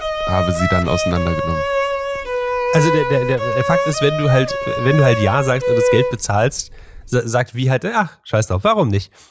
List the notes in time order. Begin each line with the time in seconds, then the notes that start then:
0.00 D#5
0.56 E5
0.86 D#5
1.14 C#5
2.25 B4
3.37 C#5
3.93 D#5
4.48 C#5
5.60 B4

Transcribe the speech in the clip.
habe sie dann auseinandergenommen. Also der, der, der Fakt ist, wenn du halt, wenn du halt Ja sagst und das Geld bezahlst, sa- sagt wie halt, ach, scheiß drauf, warum nicht?